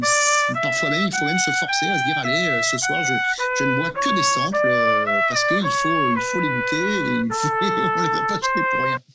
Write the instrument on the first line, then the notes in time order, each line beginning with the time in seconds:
trumpet
0.01 D5
0.54 E5
1.12 F#5
1.67 G5
2.24 E5
2.81 F#5
3.38 B4
3.95 C#5
4.52 D5
5.06 E5
5.32 D5
5.62 C#5
6.15 B4
7.29 A4
8.42 C5